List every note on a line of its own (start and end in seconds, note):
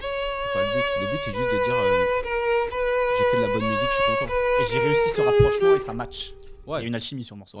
0.00 1.33 C#5
1.33 2.22 B4
2.23 2.67 A#4
2.70 3.59 B4
3.59 4.26 C#5
4.28 4.69 B4
4.69 5.14 A#4
5.15 5.59 G#4
5.59 5.81 G4